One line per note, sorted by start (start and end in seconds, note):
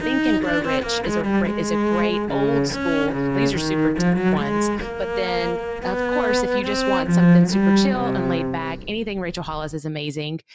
0.00 0.42 D#4
0.45 0.65 D4
0.65 0.82 C4
0.82 1.03 A#3
1.06 1.24 G#3
1.24 1.45 G3
1.47 2.28 G#3
2.28 2.70 C#3
2.73 3.12 C#4
3.12 3.53 C#3
3.54 3.96 D#3
3.98 4.16 F3
4.16 4.37 F#3
4.37 4.79 G#3
4.81 5.82 A#3
5.82 6.64 B3
6.64 7.06 C4
7.06 7.48 F3
7.52 7.92 G3
7.92 8.76 C3